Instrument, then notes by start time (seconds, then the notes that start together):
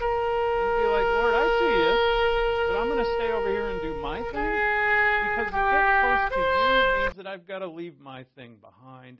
oboe
0.00 A#4
4.33 G#4
5.52 G4
6.30 C5